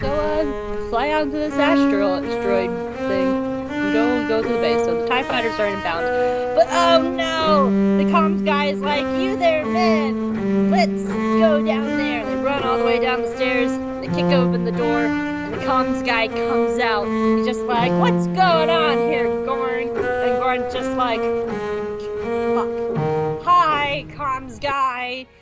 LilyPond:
\new Staff \with { instrumentName = "double bass" } { \time 4/4 \tempo 4 = 81 gis2 cis'4 ais4 | c'4 d'4 ais4 dis'4 | b4 c'4 g2 | c'4 a4 g4 a4 |
d'8 c'8 ais4 c'4 f4 | d'4 c'4 ais4 a4 | f4 ais2 b4 | c'8 ais8 gis4 ais4 dis4 | }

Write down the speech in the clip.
go uh, fly out into this asteroid, thing go go to the base. So the TIE fighters are inbound. But oh no! The comms guy is like, you there, men! Let's go down there. And they run all the way down the stairs and they kick open the door. And the comms guy comes out. He's just like, what's going on here, Gorn? And Gorn's just like, fuck. Hi, comms guy.